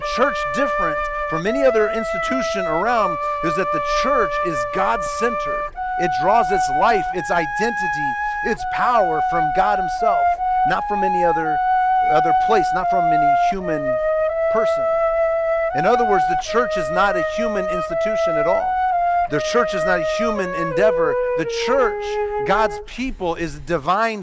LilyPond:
\new Staff \with { instrumentName = "flute" } { \time 4/4 \tempo 4 = 84 d''2 e''2 | d''1 | fis''2 gis''2 | fis''2 f''8 fis''8 gis''4 |
fis''2 f''4 dis''4 | e''2 fis''4 dis''4~ | dis''4 e''4 fis''8 f''8 dis''4~ | dis''8 cis''8 b'4 ais'8 gis'4. | }